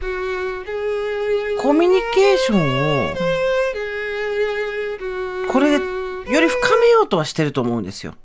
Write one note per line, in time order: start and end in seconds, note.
0.01 0.64 F#4
0.66 1.89 G#4
1.89 2.20 A#4
2.20 2.51 C5
2.51 3.14 C#5
3.14 3.73 C5
3.73 4.98 G#4
4.99 6.24 F#4
6.26 6.88 B4